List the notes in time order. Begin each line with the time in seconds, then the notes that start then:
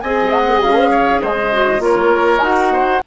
0.00 C4 G#4 D#5 G#5
0.30 F#5
0.61 C#4 F5
0.90 C#5
1.21 G#3 C5 D#5
1.52 F#4
1.79 A#3 F4 A#4 C#5
2.40 D#4 F#4 F#5
2.72 C5